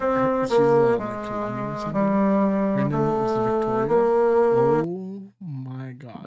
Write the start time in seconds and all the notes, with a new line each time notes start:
0.00 C4
0.49 A#3
0.98 G#3
1.93 G3
2.91 A3
3.87 A#3